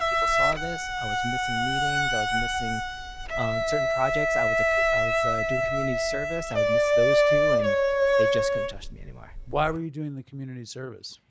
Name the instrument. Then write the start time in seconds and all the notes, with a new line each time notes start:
violin
0.00 E5
0.56 F#5
3.29 E5
6.55 D5
7.63 C#5